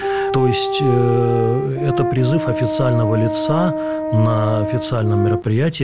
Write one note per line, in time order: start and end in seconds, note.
0.00 1.73 G4
1.75 2.17 F4
2.17 4.99 D#4
5.00 5.42 F4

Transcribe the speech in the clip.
То есть э, это призыв официального лица на официальном мероприятии